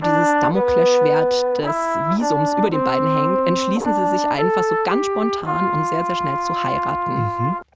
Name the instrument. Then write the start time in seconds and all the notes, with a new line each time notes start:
trombone
0.01 D4
0.53 B3
1.65 E4
2.19 D4
2.70 C4
3.84 D4
4.37 A4
4.88 G4
5.45 F4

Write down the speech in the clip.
dieses Damoklesschwert des Visums über den beiden hängt, entschließen sie sich einfach so ganz spontan und sehr, sehr schnell zu heiraten. Mhm.